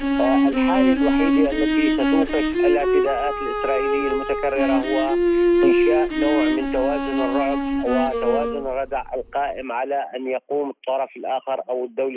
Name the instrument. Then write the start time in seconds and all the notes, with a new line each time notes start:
viola
0.00 C#4
0.52 C4
0.96 C#4
1.51 D#4
1.98 C#4
2.28 D#4
2.54 F4
2.80 F#4
3.05 G#4
4.56 C#4
4.83 D#4
5.08 F4
6.10 D#4
6.58 C#4
7.86 B3
8.11 A#3